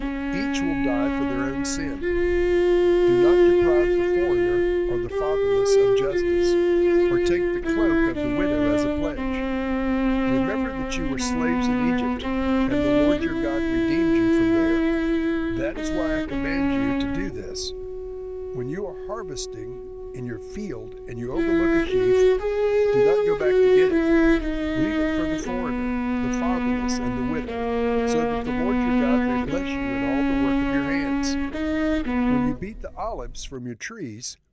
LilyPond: \new Staff \with { instrumentName = "viola" } { \time 4/4 \tempo 4 = 59 cis'2 f'2~ | f'4 g'4 f'4. e'8 | d'4 c'2 b4 | c'8 d'8 e'2~ e'8 dis'8 |
cis'4 fis'2.~ | fis'4 e'8 fis'8 gis'4 fis'8 e'8 | dis'4 b2 ais4 | b4 cis'2 dis'8 b8 | }